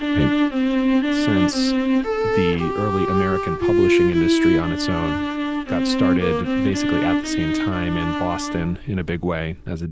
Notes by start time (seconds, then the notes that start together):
0.00 D4
0.50 C4
1.01 D4
1.51 C4
2.03 A4
2.59 G4
3.60 F4
4.13 E4
4.62 D4
5.66 C4
6.19 A#3
6.44 C4
6.73 D4
7.22 D#4
7.71 D4